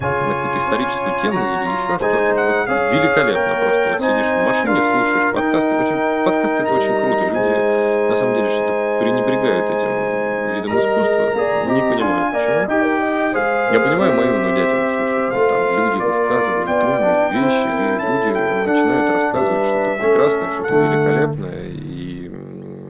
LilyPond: <<
  \new Staff \with { instrumentName = "trumpet" } { \time 4/4 \tempo 4 = 90 gis''2 ais''4 gis''8 fis''8 | f''4 g''4 gis''4 f''4 | g''2 ais''4 gis''4~ | gis''1 |
ais''2 gis''4 g''4 | f''4 e''2 f''4 | d''4 g''2 a''8 g''8 | fis''4 e''2 fis''4 | }
  \new Staff \with { instrumentName = "horn" } { \time 4/4 cis''2. c''4 | cis''2 c''4 ais'4~ | ais'2. c''4~ | c''1 |
dis''4 d''8 dis''8 f''8 d''8 dis''16 ais'16 dis''8 | c''1 | ais'4 d''4 c''8 ais'8 a'4~ | a'4 b'4 a'2 | }
  \new Staff \with { instrumentName = "trombone" } { \time 4/4 f'2 fis'8 f'8 dis'4 | gis'4 ais'4 dis'4 f'4 | dis'1~ | dis'1 |
ais'4 gis'8 g'8 f'8 ais'8 g'4 | gis'4 g'2 f'4~ | f'4. d'8 e'2 | d'2 cis'4 a4 | }
  \new Staff \with { instrumentName = "tuba" } { \time 4/4 cis4 cis'4 fis4 gis4 | cis'4 ais4 c'4 d'4 | dis'2 g4 gis4~ | gis1 |
g8 gis8 ais8 c'8 d'8 ais8 dis'4 | gis8 ais8 c'2 a4 | ais4 b4 c'4 cis'4 | d'4 g4 a4 d4 | }
>>